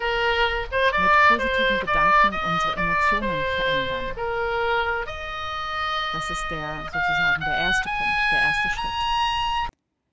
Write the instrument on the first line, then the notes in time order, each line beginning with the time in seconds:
oboe
0.00 A#4
0.71 C5
0.92 D5
1.38 C5
1.87 D5
2.31 D#5
2.76 D5
3.21 C5
4.16 A#4
5.06 D#5
6.92 F5
7.40 F#5
7.85 G#5
8.77 A#5